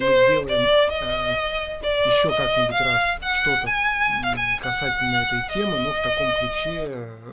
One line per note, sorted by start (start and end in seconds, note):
0.00 0.43 C5
0.49 0.89 D5
0.89 1.81 D#5
1.83 2.28 D5
2.28 2.71 D#5
2.71 3.17 F5
3.22 3.66 F#5
3.66 4.23 G#5
4.23 4.34 F5
4.36 4.59 G#5
4.62 5.48 F#5
5.48 6.86 D#5